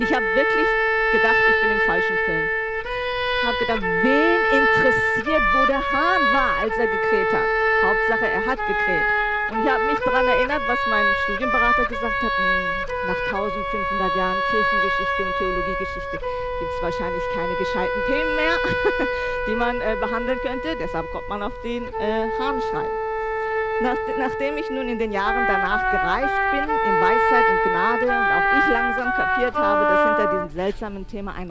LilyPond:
\new Staff \with { instrumentName = "oboe" } { \time 4/4 \tempo 4 = 63 a'2. b'4 | a'4. d''8 cis''4 a'4~ | a'4 gis'4 a'8 b'8 cis''4 | d''8 cis''4 b'8 cis''2~ |
cis''4 b'2.~ | b'2. a'4~ | a'2~ a'8 g'8 fis'8 g'8 | a'4. g'4 fis'8 d'4 | }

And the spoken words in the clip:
ich habe wirklich gedacht, ich bin im falschen Film. Ich habe gedacht, wen interessiert, wo der Hahn war, als er gekräht hat? Hauptsache, er hat gekräht. Und ich habe mich daran erinnert, was mein Studienberater gesagt hat. Hm, nach 1500 Jahren Kirchengeschichte und Theologiegeschichte gibt es wahrscheinlich keine gescheiten Themen mehr, die man äh, behandeln könnte. Deshalb kommt man auf den äh, Hahnschrei. Nach, nachdem ich nun in den Jahren danach gereift bin in Weisheit und Gnade und auch ich langsam kapiert habe, dass hinter diesem seltsamen Thema ein